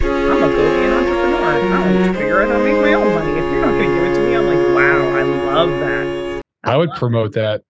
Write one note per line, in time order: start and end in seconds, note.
0.00 0.52 C#4
0.00 2.15 F4
0.00 1.06 G#4
0.00 2.13 C#5
0.52 1.05 C4
1.06 1.60 A#3
1.06 2.13 A#4
1.60 2.14 F#3
2.13 3.21 G#3
2.13 3.22 D#4
2.13 6.42 G#4
2.13 3.19 C5
3.19 6.42 C#3
3.19 6.42 F4
3.19 6.40 C#5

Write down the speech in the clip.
I'm gonna go be an entrepreneur. I want to figure out how to make my own money. If you're not gonna give it to me, I'm like, wow, I love that. I, I would promote that.